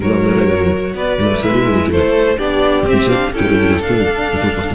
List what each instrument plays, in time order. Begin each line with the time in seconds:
0.00 cello F#3, viola F#4, violin A#4 C#5
0.94 cello B3, violin B4 D5
1.21 cello A3
1.41 cello G#3, viola E4, violin E5
1.89 cello A3, violin A4 C5
2.38 cello B3, viola D4, violin G4 D5
2.84 cello C4, viola C4, violin E5
3.09 viola D4, violin F5
3.32 cello C#4, viola E4, violin A4 G5
3.80 cello D4, viola D4, violin F5